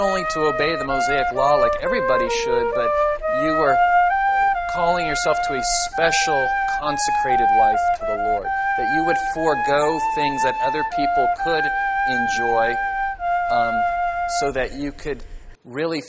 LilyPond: \new Staff \with { instrumentName = "flute" } { \time 4/4 \tempo 4 = 132 dis''2 f''4 d''4 | c''4 ais'4 d''4 dis''4 | f''4 g''4 f''2~ | f''4 g''2 gis''4 |
g''4 f''8 e''8 f''8 g''4.~ | g''8 gis''4 a''2~ a''8 | f''4 g''2.~ | g''4 f''2. | }